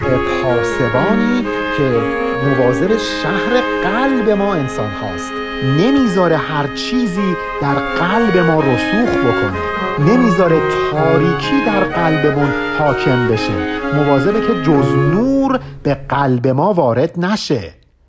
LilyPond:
<<
  \new Staff \with { instrumentName = "oboe" } { \time 4/4 \tempo 4 = 126 cis''2. c''4 | cis''2 c''2~ | c''4 dis''2.~ | dis''1 |
f''4 fis''4 gis''4 f''4 | dis''4 cis''4 dis''4 f''8 fis''8 | gis''4 fis''4 f''4 fis''4 | gis''8 fis''8 f''4 dis''4 cis''4 | }
  \new Staff \with { instrumentName = "trumpet" } { \time 4/4 gis'4 ais'2 gis'4~ | gis'4 g'4 gis'2~ | gis'1~ | gis'2. c''4 |
cis''2 dis''4 cis''4 | c''4 cis''4 c''4 cis''4 | c''8 cis''8 dis''4 ais'2 | gis'1 | }
  \new Staff \with { instrumentName = "viola" } { \time 4/4 f'2 dis'2 | cis'8 c'8 cis'4 dis'2~ | dis'4 c'2.~ | c'2. gis'4~ |
gis'4 ais'4 dis'4 f'8 fis'8 | gis'2 fis'4 gis'4 | dis'4 gis'2 fis'4 | dis'4 cis'4 c'4 f'4 | }
  \new Staff \with { instrumentName = "double bass" } { \time 4/4 cis'8 c'8 ais8 gis8 g4 gis4 | ais2 gis2~ | gis1~ | gis1 |
cis'8 c'8 ais4 c'4 cis'4 | gis8 fis8 f4 dis4 cis4 | gis8 ais8 c'4 d'4 dis'4 | c'4 cis'4 gis4 cis4 | }
>>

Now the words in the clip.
پاسبانی که مواظب شهر قلب ما انسان هاست. نمی‌ذاره هر چیزی در قلب ما رسوخ بکنه. نمی‌ذاره تاریکی در قلبمون حاکم بشه. مواظبه که جز نور به قلب ما وارد نشه.